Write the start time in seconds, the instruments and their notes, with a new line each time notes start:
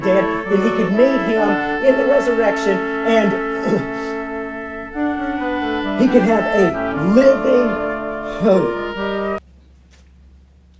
0.00 bassoon A3, clarinet E4, oboe A4, flute C#5
0.44 bassoon F#3, clarinet F#4, flute D5
0.90 bassoon C#3, clarinet E4, flute E5
1.34 bassoon D3, clarinet D4, flute F#5
1.78 bassoon A3, clarinet C#4, flute E5
4.92 bassoon D4, clarinet D4, flute F#5
5.17 bassoon C#4
5.36 bassoon B3, oboe B4
5.60 bassoon A3
5.82 bassoon G3, flute E5
6.04 bassoon E3, oboe G4, flute F#5
6.14 flute G5
6.25 bassoon A3, oboe A4, flute E5
6.52 clarinet B3
6.70 bassoon A2, clarinet C#4, oboe G4
6.91 oboe F4, flute D5
7.16 bassoon D3, clarinet A3
8.49 bassoon A#3, clarinet F4, oboe A#4
8.74 bassoon G#3
8.95 bassoon G3, clarinet G4, flute D#5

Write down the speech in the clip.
dead, then he could meet him in the resurrection and he could have a living hope.